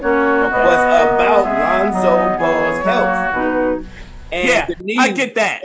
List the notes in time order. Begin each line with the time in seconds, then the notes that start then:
0.00 A#3 C#4 F#4 C#5
0.49 B3 D#5
0.97 A#3
1.43 G#3 G#4 E5
1.91 F#3 D#4 D#5
2.37 E3 G#4 C#5
2.83 F#3 A#3 F#4
3.31 B2 D#4 B4